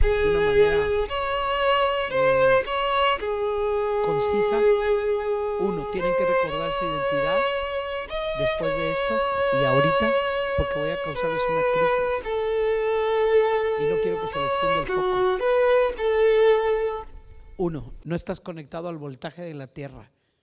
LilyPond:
\new Staff \with { instrumentName = "violin" } { \time 4/4 \tempo 4 = 113 gis'2 cis''2 | c''4 cis''4 gis'2~ | gis'2.~ gis'16 c''8.~ | c''16 cis''2. dis''8.~ |
dis''16 cis''2.~ cis''8.~ | cis''4 b'2 a'4~ | a'2. cis''4 | fis'4 b'4 a'2 | }